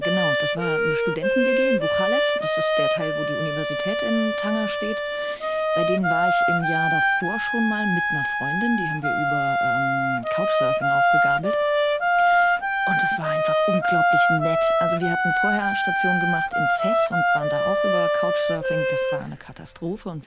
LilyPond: \new Staff \with { instrumentName = "clarinet" } { \time 4/4 \tempo 4 = 100 d''4 ais'4 c''4 d''4 | dis''4 d''2.~ | d''4 dis''4 f''4 g''4 | gis''2. f''4~ |
f''4 dis''4 f''4 d''4 | f''4 g''4 dis''4 f''4 | e''4 fis''4 g''4. f''8 | e''8 f''8 d''2 c''4 | }